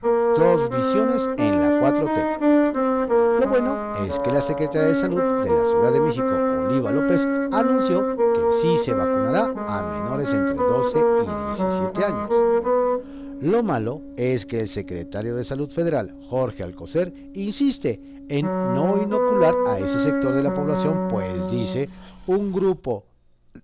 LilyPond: \new Staff \with { instrumentName = "bassoon" } { \time 4/4 \tempo 4 = 88 ais4 c'4 d'4 dis'8 d'8 | c'8 ais8 gis4 cis4 cis'8 c'8 | ais4 c'4 cis'4 c'4 | ais4 c'4 gis4 cis'8 b8 |
ais8 gis8 fis8 gis8 ais8 b8 cis'4~ | cis'1~ | cis'2. fis4 | b4 cis'4 fis2 | }